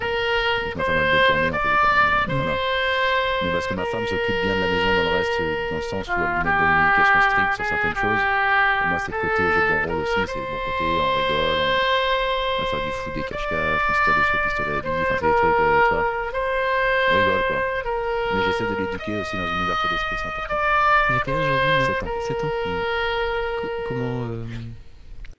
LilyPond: \new Staff \with { instrumentName = "oboe" } { \time 4/4 \tempo 4 = 79 ais'4 c''4 d''4 c''4~ | c''4 ais'2. | f'8 g'4. gis'8 g'4. | a'4 ais'8 c''2~ c''8~ |
c''4. d''2 c''8 | ais'4. c''2 ais'8~ | ais'4 dis''2 d''4 | c''4 ais'2. | }